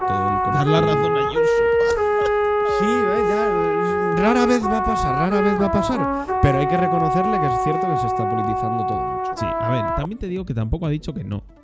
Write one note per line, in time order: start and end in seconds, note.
0.00 0.65 F#4
0.65 1.31 G#4
1.34 1.96 A#4
1.96 4.60 G#4
4.62 5.28 F#4
5.29 5.60 G#4
5.60 5.93 E4
5.94 6.27 C#4
6.27 9.36 F#4
9.36 10.02 E4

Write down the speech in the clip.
todo el Dar la razón a Ayuso. Sí, ya rara vez va a pasar, rara vez va a pasar, pero hay que reconocerle que es cierto que se está politizando todo mucho. Sí, a ver, también te digo que tampoco ha dicho que no.